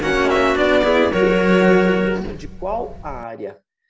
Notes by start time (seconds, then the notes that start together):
0.00 A#3 C#4 F#4 F#5
0.29 E5
0.55 B3 D4 D5
0.82 E4 G#4
1.11 F#3 F#4 A#4 C#5